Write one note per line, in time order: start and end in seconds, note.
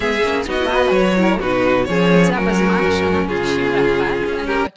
0.00 0.22 G#3
0.00 0.22 B3
0.00 0.46 G#4
0.00 0.46 E5
0.22 0.46 A#3
0.22 0.45 C#4
0.45 0.90 B3
0.45 0.57 D#4
0.45 0.70 F#4
0.45 0.92 D#5
0.59 0.68 E4
0.68 1.15 F#4
0.68 1.17 B4
0.90 1.37 F#3
0.90 1.39 C#5
1.16 1.39 E4
1.16 1.39 A#4
1.39 1.87 B2
1.39 1.88 D#4
1.39 1.86 F#4
1.39 1.85 B4
1.85 2.33 F3
1.85 4.67 C#4
1.85 2.34 G#4
1.85 2.31 C#5
2.33 2.80 F#3
2.33 3.28 F#4
2.33 3.27 A#4
2.83 3.27 F#2
3.27 4.21 C#3
3.27 4.45 F4
3.27 4.45 G#4
4.25 4.67 C#4
4.46 4.67 G4
4.46 4.67 A#4